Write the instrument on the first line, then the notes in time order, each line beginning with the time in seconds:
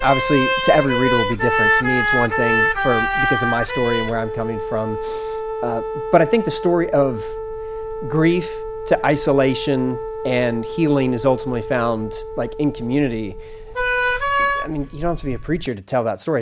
oboe
0.00 C5
0.88 B4
1.39 A4
1.83 G#4
2.30 A4
2.75 G4
3.68 B4
4.11 A4
13.75 B4
14.20 C#5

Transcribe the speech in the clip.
Obviously, to every reader will be different. To me, it's one thing for because of my story and where I'm coming from. Uh, but I think the story of grief to isolation and healing is ultimately found like in community. I mean, you don't have to be a preacher to tell that story.